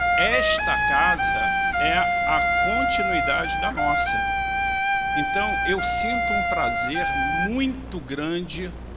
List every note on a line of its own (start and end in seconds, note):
0.00 0.29 F5
0.30 0.58 D#5
0.58 1.16 G#5
1.17 1.73 G5
1.73 3.43 F5
3.43 3.72 G5
3.76 4.05 F5
4.05 5.77 G5
5.77 6.93 F5
6.93 7.51 G5